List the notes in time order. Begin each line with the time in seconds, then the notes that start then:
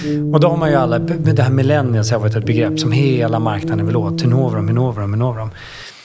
0.00 D3
0.63 E3
1.23 A2
2.44 D#3
3.59 E3